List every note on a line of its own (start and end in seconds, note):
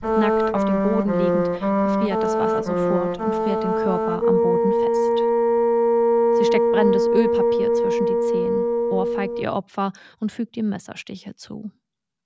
0.02 0.53 A3
0.53 1.05 G3
1.06 1.58 F3
1.59 2.09 G3
2.09 2.61 A3
2.64 3.17 F3
3.17 4.18 A3
4.18 9.44 A#3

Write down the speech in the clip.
Nackt auf dem Boden liegend, gefriert das Wasser sofort und friert den Körper am Boden fest. Sie steckt brennendes Ölpapier zwischen die Zehen, ohrfeigt ihr Opfer und fügt ihm Messerstiche zu.